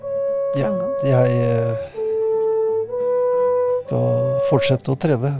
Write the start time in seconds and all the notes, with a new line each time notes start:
0.00 C#5
1.94 A4
2.88 B4
3.85 C#5